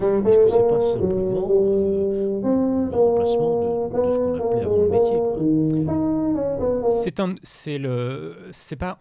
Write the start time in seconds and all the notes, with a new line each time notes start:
0.00 G3
0.24 A3
0.50 A#3
1.00 F#3
1.47 G3
2.43 C4
2.92 A#3
3.93 B3
4.39 A#3
4.64 G#3
4.90 A#3
5.36 D#3
5.87 D#4
6.34 C#4
6.59 B3
6.82 A#3